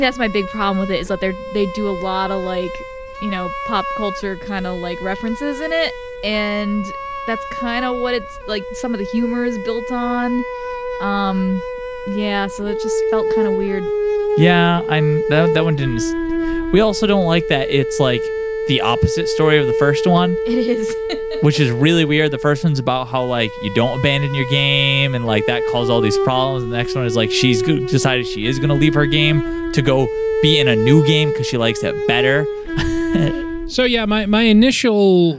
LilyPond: \new Staff \with { instrumentName = "viola" } { \time 4/4 \tempo 4 = 57 cis''4 c''2 cis''4 | b'2 cis''2 | b'1 | a'4 gis'4 a'4 e'4 |
a'1~ | a'2 b'2 | a'8 g'8 fis'2 e'4~ | e'8 a'4. gis'4 e'4 | }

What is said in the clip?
that's my big problem with it is that they they do a lot of like you know pop culture kind of like references in it, and that's kind of what it's like. Some of the humor is built on. Um, yeah, so it just felt kind of weird. Yeah, I'm that that one didn't. We also don't like that it's like the opposite story of the first one, It is. which is really weird. The first one's about how like you don't abandon your game and like that caused all these problems. And the next one is like she's decided she is going to leave her game to go be in a new game because she likes it better. So yeah, my my initial